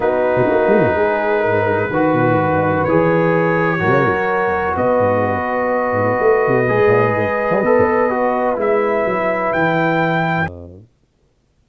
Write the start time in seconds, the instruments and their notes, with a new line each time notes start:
0.00 tuba B3, trombone D#4, horn F#4, trumpet B4
0.49 tuba A#3
0.94 tuba G#3, horn G#4
1.40 horn A#4
1.89 tuba D#3, trombone F#4, horn B4
2.84 tuba E3, trombone G#4, trumpet C#5
3.79 tuba F#3, trombone F#4, horn A#4
4.76 tuba B3, horn B4, trumpet D#5
6.19 tuba A3
6.67 tuba G#3, trombone G#4
7.62 tuba B3, trombone A4
8.10 trombone F#4
8.55 tuba G#3, trombone E4, trumpet E5
9.05 tuba F#3
9.53 tuba E3, trumpet G5